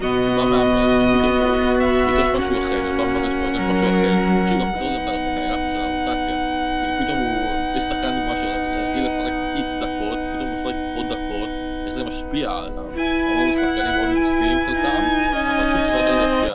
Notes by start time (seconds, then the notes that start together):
0.00 B2 B3 F#4 D#5
1.21 B3
1.79 E5
2.35 A#3 C#4 F#5
3.56 F#3 A#4
4.72 B3 D#4 B4
12.94 E4 G#5
13.57 F#5
14.14 G#5
14.74 D#4
15.31 C#4 D#4 D#5
15.91 C4